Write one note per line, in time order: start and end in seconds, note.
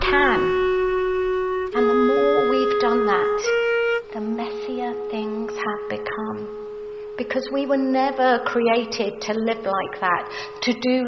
0.02 1.72 F#4
1.72 3.43 G#4
3.43 4.00 A#4
4.01 10.86 G#4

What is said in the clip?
can. And the more we've done that, the messier things have become. Because we were never created to live like that, to do